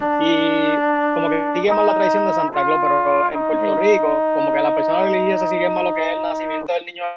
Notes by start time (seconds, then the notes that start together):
0.00 D4
1.69 D#4
2.53 F4
3.32 D#4